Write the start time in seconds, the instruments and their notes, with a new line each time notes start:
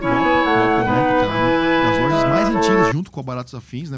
0.00 bassoon C#4, clarinet E4, oboe C#5, flute G#5
0.21 bassoon B3
0.43 bassoon A3, flute F#5
0.85 bassoon B3, clarinet D#4, oboe B4
1.25 bassoon E3, clarinet E4, flute G#5
2.09 bassoon G#3, flute E5
2.52 bassoon A3, oboe A4, flute C#5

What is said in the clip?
Bop. Wop né? Wop, tá. Um das lojas mais antigas, junto com a Baratos Afins, né?